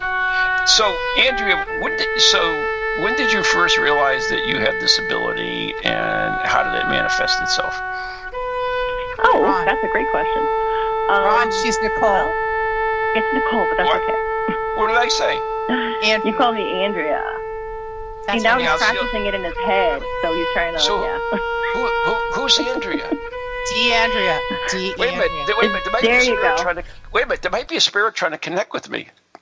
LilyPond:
\new Staff \with { instrumentName = "oboe" } { \time 4/4 \tempo 4 = 72 fis'4 b'8 g'8 a'2~ | a'2. fis'4~ | fis'2 b'4 a'4~ | a'1~ |
a'1~ | a'2 b'4. ais'8 | b'4 ais'2. | b'2 cis''4. b'8 | }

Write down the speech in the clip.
So, Andrea, when did, so when did you first realize that you had this ability, and how did it manifest itself? Oh, Ron. that's a great question. Um, Ron, she's Nicole. well, it's Nicole, but that's What? okay. What did I say? and You call me Andrea. That's See, now funny. Yeah, he's practicing it in his head, Really? so he's trying to, So- yeah. Who, who who's Andrea? DeAndrea. DeAndrea. Wait a minute. Wait a minute. There might There be a you spirit go. trying to. Wait a minute. There might be a spirit trying to connect with me.